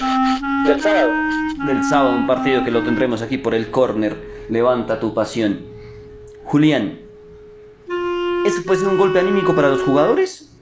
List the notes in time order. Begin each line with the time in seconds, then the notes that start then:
0.00 C4
0.39 C#4
0.78 D#4
1.55 C#4
2.31 C4
2.69 D#4
3.07 G#4
7.87 F4
8.64 F#4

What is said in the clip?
del sábado. Del sábado, un partido que lo tendremos aquí por el córner. Levanta tu pasión. Julián, ¿eso puede ser un golpe anímico para los jugadores